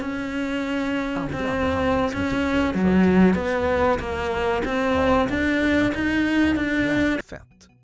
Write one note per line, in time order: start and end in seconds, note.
0.00 1.28 C#4
1.32 2.12 C4
2.12 2.74 C#4
2.74 3.35 F#3
3.35 3.98 B3
3.99 4.62 A#3
4.64 5.28 C4
5.29 5.92 D4
5.94 6.55 D#4
6.55 7.19 D4